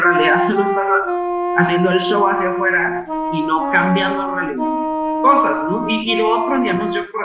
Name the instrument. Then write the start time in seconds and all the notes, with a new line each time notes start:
saxophone
0.01 F4
0.51 G4
1.01 F4
3.05 D#4
3.54 C#4
4.54 D#4
6.03 F4